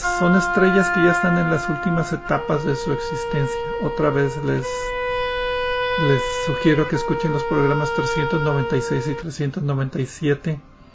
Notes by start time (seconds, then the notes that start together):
0.02 F4
2.31 A#4
4.61 B4
6.93 A#4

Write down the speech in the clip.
son estrellas que ya están en las últimas etapas de su existencia. Otra vez les les sugiero que escuchen los programas 396 y 397